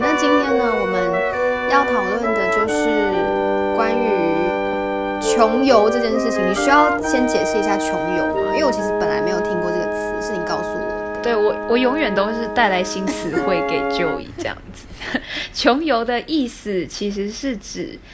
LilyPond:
<<
  \new Staff \with { instrumentName = "trumpet" } { \time 4/4 \tempo 4 = 135 d''4 fis''4. e''8 d''4~ | d''4 e''4 fis''4 g''4~ | g''1~ | g''4.~ g''16 dis''4 f''4 g''16~ |
g''2~ g''8. ais''4 gis''16~ | gis''1~ | gis''1~ | gis''2 f''2 | }
  \new Staff \with { instrumentName = "horn" } { \time 4/4 b'4 cis''8 b'8 cis''4 b'4~ | b'4 a'2 b'4~ | b'2.~ b'8. c''16~ | c''8. d''4 c''4 ais'4~ ais'16~ |
ais'2.~ ais'8. c''16~ | c''1~ | c''1~ | c''2 gis'2 | }
  \new Staff \with { instrumentName = "trombone" } { \time 4/4 fis'1~ | fis'4 e'4 d'2~ | d'1~ | d'8. g'4. gis'8 g'8 f'8 dis'16~ |
dis'1~ | dis'1~ | dis'1~ | dis'2 cis'2 | }
  \new Staff \with { instrumentName = "tuba" } { \time 4/4 b4 ais2 b4~ | b4 cis'4 d'4 g4~ | g2.~ g8. a16~ | a8. b4 c'4 d'4 dis'16~ |
dis'2~ dis'8. g4 gis16~ | gis1~ | gis1~ | gis2 cis'2 | }
>>